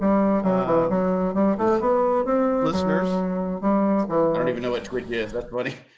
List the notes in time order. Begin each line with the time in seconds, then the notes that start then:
0.00 G3
0.43 F#3
0.65 E3
0.89 F#3
1.34 G3
1.57 A3
1.80 B3
2.25 C4
2.71 F#3
3.61 G3
4.08 E3